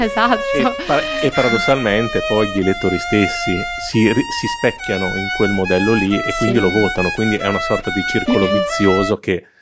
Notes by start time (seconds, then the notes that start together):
0.02 C#5
0.86 D#5
1.32 F5
1.74 D#5
2.61 F5
3.92 A#5
4.78 F#5
5.63 G#5
6.10 E5
6.54 F#5
6.97 G#5
7.16 F#5
7.39 E5
7.83 F#5
8.26 D5
8.69 E5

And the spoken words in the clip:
Esatto. E, e paradossalmente poi gli elettori stessi si, ri- si specchiano in quel modello lì e quindi Sì. lo votano, quindi è una sorta di circolo vizioso che